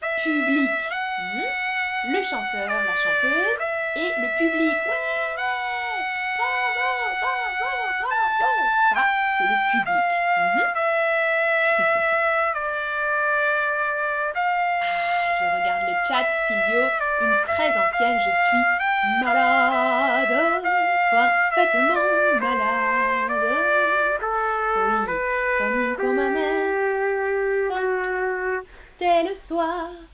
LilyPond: \new Staff \with { instrumentName = "trumpet" } { \time 4/4 \tempo 4 = 67 e''4 fis''2 d''4 | e''2 fis''2~ | fis''4 a''4 g''4 f''4 | e''2 d''2 |
f''2 e''4 d''8 e''8 | f''4 g''8 f''8 e''4 f''4 | e''8 d''8 c''4 d''4 a'4 | b'4 g'2 fis'4 | }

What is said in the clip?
public. Hmm? Le chanteur, la chanteuse et le public. Ouais Bravo, bravo, bravo Ça, c'est le public. Mhm. ah, je regarde le chat, Silvio, une très ancienne, je suis malade, parfaitement malade. Oui, comme quand ma mère sortait le soir